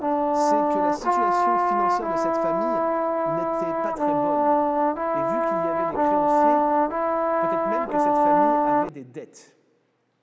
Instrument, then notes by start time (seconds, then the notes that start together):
trombone
0.00 D4
1.04 F4
2.00 E4
3.97 D4
4.95 E4
5.95 D4
6.89 E4
7.88 D4